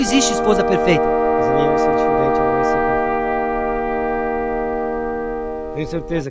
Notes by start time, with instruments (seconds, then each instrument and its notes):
0.00 bassoon D#3, clarinet A#3, oboe G4, flute D#5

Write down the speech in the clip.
existe esposa perfeita. Mas a minha vai ser diferente, ela vai ser perfeita. Tenho certeza